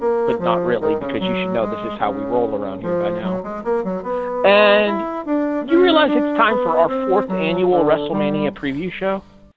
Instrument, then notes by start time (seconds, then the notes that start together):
bassoon
0.00 A#3
0.38 F3
0.80 D#3
0.99 C#3
1.19 F#3
1.61 G#3
1.98 C#3
2.82 F3
3.22 F#3
3.43 G#3
3.64 A#3
3.84 F#3
4.02 B3
4.85 E4
5.25 D4
5.66 C#4
6.06 D4
6.47 B3
6.87 C4
7.28 F#3
7.70 D3
8.11 G3